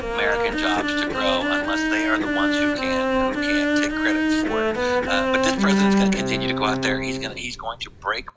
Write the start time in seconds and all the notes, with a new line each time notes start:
0.00 A#3
0.52 D#4
0.81 D4
1.13 C4
1.41 D4
1.64 D#4
2.24 D4
2.77 C4
3.34 D4
3.90 D#4
4.48 A3
4.75 B3
5.05 C4
5.57 G3
6.15 C3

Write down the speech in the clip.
American jobs to grow unless they are the ones who can who can take credit for it. Uh, but this president's going to continue to go out there. He's going he's going to break